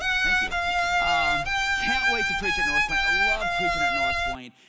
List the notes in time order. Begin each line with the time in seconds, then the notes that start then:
0.00 F#5
0.51 F5
1.45 G5
2.42 G#5
2.88 G5
3.40 F5